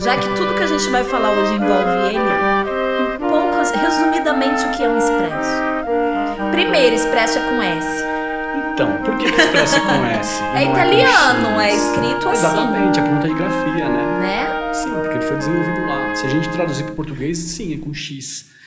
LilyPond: <<
  \new Staff \with { instrumentName = "flute" } { \time 4/4 \tempo 4 = 113 d''2 dis''4 f''4 | g''4 dis''4 f''4 g''4 | f''2 dis''4 f''4 | g''1~ |
g''4. gis''8 ais''4 gis''4 | g''4 gis''2 g''4~ | g''4 gis''2 g''8 f''8 | dis''4 c''2. | }
  \new Staff \with { instrumentName = "oboe" } { \time 4/4 b'2 c''4 b'8 c''8 | d''4 c''4 ais'2 | a'4 ais'4 g'4 ais'4~ | ais'1~ |
ais'4 c''4 cis''4 c''4 | ais'4 gis'4 ais'2~ | ais'4 c''4 ais'2~ | ais'4 gis'2. | }
  \new Staff \with { instrumentName = "clarinet" } { \time 4/4 g'2. gis'4 | g'2 f'4 dis'4 | c'4 d'4 dis'4 d'4 | dis'1~ |
dis'1 | d'4 dis'4 f'4 dis'4 | d'4 dis'4 f'4 dis'4~ | dis'1 | }
  \new Staff \with { instrumentName = "bassoon" } { \time 4/4 g2 c'8 dis'8 d'8 c'8 | b8 g8 c'4 d'4 dis'4~ | dis'4 ais4 c'4 ais8 gis8 | g8 f8 dis2 dis'4~ |
dis'8 d'8 c'8 ais8 gis8 g8 gis4 | ais4 c'4 d'4 dis'4 | d'4 c'4 d'4 dis'4 | dis4 gis2. | }
>>